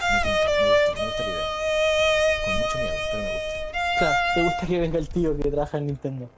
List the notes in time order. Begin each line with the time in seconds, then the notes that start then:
0.00 F5
0.23 D#5
0.47 D5
0.95 D#5
3.72 F5